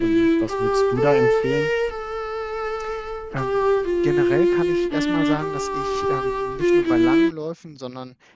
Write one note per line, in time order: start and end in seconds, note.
0.00 0.47 E4
0.48 0.96 G4
0.96 1.43 A4
1.43 1.90 A#4
1.90 3.34 A4
3.37 3.84 G4
3.84 4.91 F4
4.91 5.39 D4
5.40 6.60 G4
6.60 6.84 F4
6.84 7.31 E4